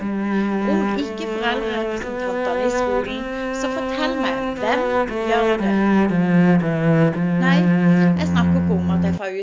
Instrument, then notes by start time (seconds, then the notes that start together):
cello
0.00 G3
0.99 A3
2.02 B3
3.05 C4
4.57 B3
5.09 A3
5.59 G3
6.09 F3
6.61 E3
7.15 F3
8.15 F2